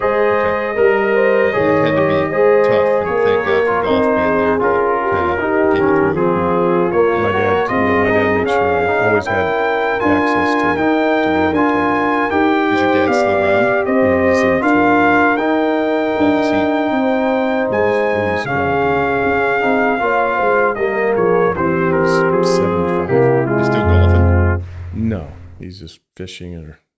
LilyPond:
<<
  \new Staff \with { instrumentName = "trumpet" } { \time 4/4 \tempo 4 = 78 dis''1 | cis''4 c''4 ais'2 | gis'4 cis''4 dis''4 f''4 | g''4 gis''4 g''4 gis''4 |
g''4 f''4 dis''4 f''4 | g''2. gis''4 | f''2. dis''8 cis''8 | c''8 ais'8 gis'4 g'8 f'4. | }
  \new Staff \with { instrumentName = "horn" } { \time 4/4 c''4 ais'8 c''8 cis''4 c''4 | ais'4. gis'4 g'16 f'16 g'4 | f'4. ais'8 gis'2 | ais'1~ |
ais'8 c''8 d''4 c''4 ais'4~ | ais'2 c''2 | gis'2 cis''8 c''8 ais'8 gis'8 | g'4. f'8 e'4 c'4 | }
  \new Staff \with { instrumentName = "trombone" } { \time 4/4 gis'4 ais'4 gis'8 g'8 gis'4~ | gis'8 g'16 f'16 dis'4 f'4 dis'8 cis'8 | c'4 ais8 fis'8 f'8 dis'8 cis'8 dis'8 | e'4 f'4 dis'4 f'4 |
g'2. f'4 | dis'1 | cis'4. dis'8 f'4 ais4 | c'2 ais8 gis4. | }
  \new Staff \with { instrumentName = "tuba" } { \time 4/4 gis4 g4 dis4 gis4 | ais4 c'4 cis'4 dis'8 dis8 | f4 ais4 c'4 cis'4~ | cis'4 d'4 dis'4 d'4 |
dis'4 b4 c'4 d'4 | dis'4 d'4 c'4 gis4 | cis4 cis'8 c'8 ais8 gis8 g8 f8 | e4 f4 c4 f,4 | }
>>